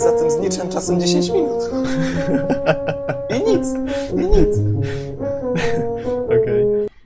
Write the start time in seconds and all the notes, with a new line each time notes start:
0.00 A#3
0.42 F#3
0.87 F3
1.28 A#3
1.71 C4
2.14 C#4
3.45 C4
3.87 C#4
4.11 F#3
4.33 G#3
4.53 G#2
4.74 C#3
5.19 C#4
5.41 B3
5.60 A#3
6.05 B3
6.27 A3
6.45 G#3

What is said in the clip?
za tym zniczem czasem 10 minut. I nic, i nic. Okej,